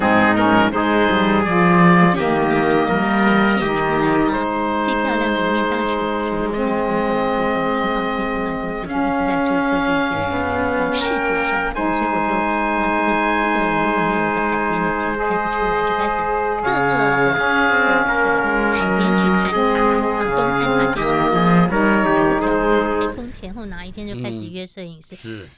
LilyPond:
<<
  \new Staff \with { instrumentName = "oboe" } { \time 4/4 \tempo 4 = 83 gis'8 ais'8 c''4 d''4 dis''4~ | dis''2 c''2~ | c''4 dis''2.~ | dis''16 f''2. g''8.~ |
g''16 gis''2.~ gis''8.~ | gis''4 dis''2 f''4~ | f''2 dis''2 | f''4 dis''4 cis''4 c''4 | }
  \new Staff \with { instrumentName = "trumpet" } { \time 4/4 dis'4 gis'2 g'4 | ais'4 g'4 gis'2~ | gis'1~ | gis'2.~ gis'16 ais'8.~ |
ais'16 c''2.~ c''8.~ | c''2. cis''4 | gis'4 ais'2 gis'4~ | gis'4 g'8 gis'8 ais'8 g'8 gis'4 | }
  \new Staff \with { instrumentName = "saxophone" } { \time 4/4 c'8 cis'8 dis'4 f'4 ais4~ | ais4 dis'2.~ | dis'4 c'2.~ | c'16 cis'2.~ cis'8.~ |
cis'16 dis'2.~ dis'8.~ | dis'4 gis'2. | cis'2. c'4 | cis'8 c'8 ais4 dis'2 | }
  \new Staff \with { instrumentName = "cello" } { \time 4/4 gis,4 gis8 g8 f4 dis4 | g4 dis4 gis2~ | gis1~ | gis16 cis'2 b4 ais8.~ |
ais16 gis2.~ gis8.~ | gis2. cis4 | cis'8 c'8 ais8 gis8 fis4 gis4 | cis4 dis8 f8 g8 dis8 gis4 | }
>>